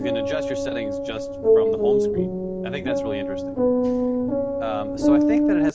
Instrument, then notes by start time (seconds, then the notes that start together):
tuba
0.00 C#4
1.43 A3
1.77 G#3
2.15 F#3
2.84 C#4
3.56 B3
4.28 C#4
5.01 D4